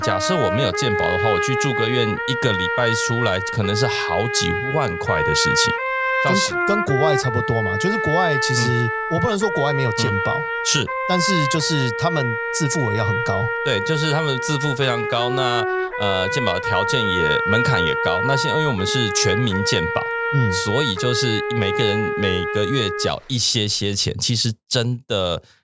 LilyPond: \new Staff \with { instrumentName = "trumpet" } { \time 4/4 \tempo 4 = 83 dis'4 gis'2 ais'4~ | ais'4 gis'2 ais'4 | c''4 f'8 g'8 a'2~ | a'4 ais'2 c''4 |
ais'1~ | ais'8 gis'8 fis'4 b'4 ais'4~ | ais'2 gis'4 ais'4~ | ais'4 gis'2. | }